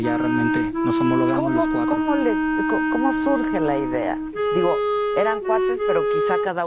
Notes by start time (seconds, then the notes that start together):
0.00 D#4
0.71 E4
1.42 D#4
4.32 G#4
5.41 F#4
5.76 G#4